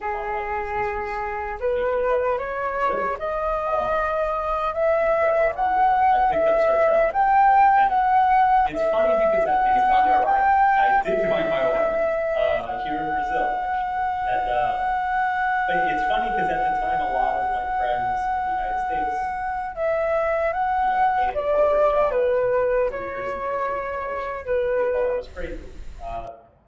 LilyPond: \new Staff \with { instrumentName = "flute" } { \time 4/4 \tempo 4 = 76 gis'2 b'4 cis''4 | dis''2 e''4 fis''4 | e''4 g''4 fis''4 e''4 | fis''4 g''4 e''2 |
fis''1~ | fis''1~ | fis''4 e''4 fis''4 d''4 | b'4 cis''2 b'4 | }